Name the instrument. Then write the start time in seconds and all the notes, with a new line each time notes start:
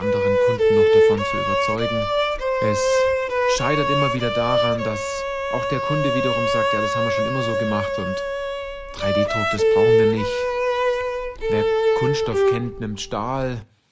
violin
0.00 B4
0.58 A4
1.17 C#5
1.78 D5
2.39 C5
3.29 B4
3.58 C#5
4.19 D5
4.78 C#5
8.98 D5
9.28 E5
9.57 A4
10.16 B4
11.40 A4
12.32 G4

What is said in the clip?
anderen Kunden noch davon zu überzeugen. Es scheitert immer wieder daran, dass auch der Kunde wiederum sagt, ja, das haben wir schon immer so gemacht und 3D-Druck, das brauchen wir nicht. Wer Kunststoff kennt, nimmt Stahl.